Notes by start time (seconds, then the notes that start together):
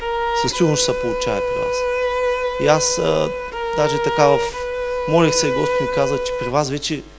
0.00 A#4
0.51 B4
3.51 A#4
4.51 B4